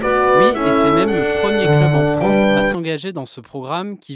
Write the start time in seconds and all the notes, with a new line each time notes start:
0.00 B3 F#4 B4 D5
0.51 C#4 E4 A4 E5
1.06 D4 F#5
1.64 D3
2.20 G3 B4 G5